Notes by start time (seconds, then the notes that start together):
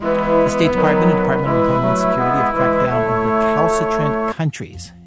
0.00 E3 G#3 B3 E4
0.73 D#3 F#3 B4
1.43 E3 G#3 E4
1.81 F#3 A3
2.16 G#3 B3
2.53 E3 G#3
2.89 A3 C#5